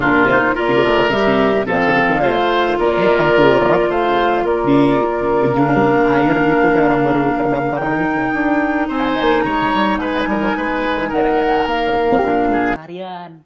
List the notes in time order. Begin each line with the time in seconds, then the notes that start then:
0.00 A#2 D4 F4 A#4
0.29 D#4 C5
0.54 A#3 F4 A#4 D5
0.83 A3
1.10 G3 G4 E5
1.66 F3 C4 A4 F5
2.20 A3 F4 C5
2.78 A#3 A#4 D5
3.88 A3 C5 F5
4.43 A#3 A#4 D5
5.54 D4 F5
7.75 D#4 G5
8.33 D4
8.88 C4 C5 G#5
9.20 A#3
9.41 G#3 C#5 A#5
9.73 G3
9.98 G#3 B4 G#5
10.26 G3 A#4
10.57 G#3 B4
11.08 D#3 A#4 F#5
11.65 A#3 F5
12.21 A#2 D4
12.52 G#4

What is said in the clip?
ya tidur posisi biasa gitu lah ya. Ini Iya. tengkurap di ujung air gitu kayak orang baru terdampar gitu. Kagak ri. Nih masanya tuh gue gitu gara-gara perut gue sakit seharian.